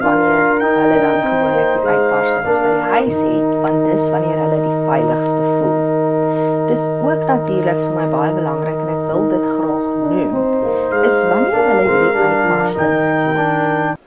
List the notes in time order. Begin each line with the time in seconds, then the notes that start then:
0.00 D4 F4 A#4 F5
0.60 D#4 G5
0.92 D4
1.22 C4 C5
1.52 A#3
1.82 G#3 F5
2.44 A#3 D4 A#4
3.05 D#3 D#4 G5
9.11 D#4
10.01 D4
10.31 C4 C5
10.63 A#3
10.90 G#3 F5
11.52 A#3 D4 A#4
11.85 G#3 C4
12.13 G3 D4
12.43 F3
12.74 D#3 D#4 G5
13.36 D4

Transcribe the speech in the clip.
wanneer hulle dan gewoonlik die uitbarstings by die huis het, want dis wanneer hulle die veiligste voel. Dis ook natuurlik vir my baie belangrik en ek wil dit graag noem is wanneer hulle hierdie uitbarstings het